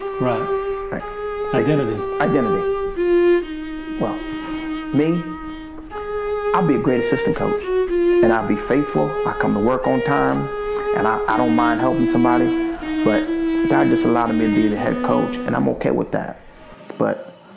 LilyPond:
\new Staff \with { instrumentName = "viola" } { \time 4/4 \tempo 4 = 122 g'2 gis'2 | g'2 f'4 dis'4~ | dis'1 | gis'2 ais'4 gis'8 fis'8 |
f'4 gis'2. | ais'4 gis'2 dis'4 | e'2 dis'4 e'4~ | e'4 dis'4 b2 | }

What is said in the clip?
Right. Right. Identity. Identity. Well, me, I'll be a great assistant coach. And I'll be faithful. I come to work on time. And I, I don't mind helping somebody. But God just allowed me to be the head coach. And I'm okay with that. But